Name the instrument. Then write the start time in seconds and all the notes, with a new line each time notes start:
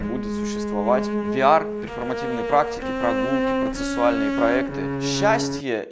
cello
0.01 G#3
1.87 A#3
2.81 C4
3.75 C#4
4.68 C#3